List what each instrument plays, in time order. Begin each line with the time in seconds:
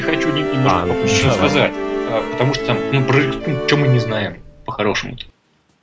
0.00 cello C4, viola E4, violin G4 E5
0.42 cello A#3, viola D4
0.81 cello A3, viola C4, violin A4 F5
1.26 cello G3, viola D4, violin A#4
1.67 cello A3, violin E5
1.74 violin G4
2.13 violin A#4
2.56 cello A2, viola C#4, violin A4
2.98 violin G4
3.39 cello D3, viola A3, violin F#4 D5